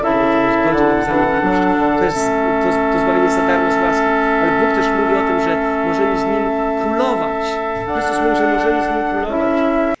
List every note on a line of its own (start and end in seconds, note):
0.00 0.70 C#3
0.00 1.06 E4
0.00 9.94 A4
0.00 0.72 E5
0.72 1.06 D3
0.72 2.11 F#5
1.07 1.42 E3
1.07 1.25 D4
1.27 1.39 C#4
1.39 1.77 F#3
1.39 2.09 D4
1.78 2.12 D3
2.12 7.86 A3
2.12 7.88 C#4
2.12 7.86 E5
7.86 9.25 D4
7.86 9.27 D4
7.86 9.26 F#5
9.26 9.94 C#4
9.26 9.94 E4
9.26 9.94 E5